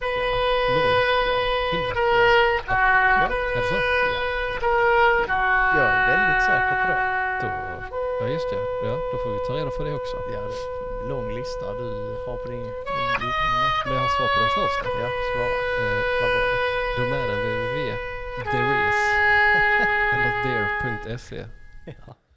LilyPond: \new Staff \with { instrumentName = "oboe" } { \time 4/4 \tempo 4 = 91 b'2. ais'4 | fis'4 b'2 ais'4 | fis'1 | b'1~ |
b'2.~ b'8 cis''8 | dis''4 cis''4. b'4.~ | b'1 | gis'1 | }